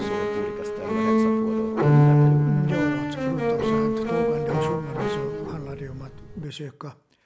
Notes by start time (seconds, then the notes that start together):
0.00 G#3
0.88 A3
1.81 D3
2.70 D4
3.15 C4
3.37 A#3
3.62 A3
4.05 A#3
4.52 D#3
5.00 G#3